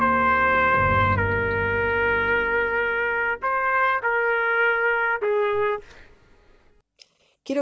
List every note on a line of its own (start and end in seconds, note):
0.00 1.16 C5
1.16 3.39 A#4
3.42 4.01 C5
4.03 5.21 A#4
5.21 5.81 G#4